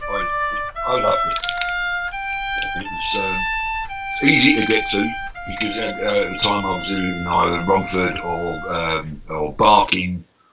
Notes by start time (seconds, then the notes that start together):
0.00 D5
0.74 E5
1.41 F5
2.11 G5
2.84 A5
3.88 G5
5.34 F5